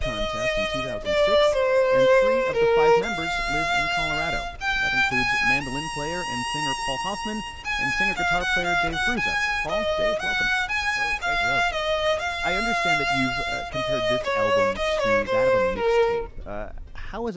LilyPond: \new Staff \with { instrumentName = "violin" } { \time 4/4 \tempo 4 = 118 dis''2 d''4 c''4~ | c''4 ais'4 f''2~ | f''4 g''4 gis''4 ais''4~ | ais''2. gis''4 |
f''8 fis''8 f''8 fis''8 gis''4 dis''4 | fis''4 gis''4 f''4 dis''4 | f''2. dis''4 | cis''4 dis''8 cis''8 c''4 ais'4 | }